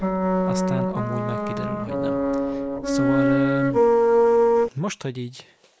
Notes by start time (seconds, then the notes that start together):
0.00 F#3
0.94 G#3
1.87 C#3
2.81 C#4
3.73 A#3